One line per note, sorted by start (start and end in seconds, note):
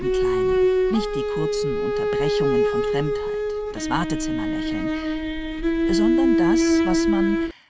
0.00 0.93 F#4
0.93 3.74 G#4
3.75 5.62 D#4
5.62 7.49 E4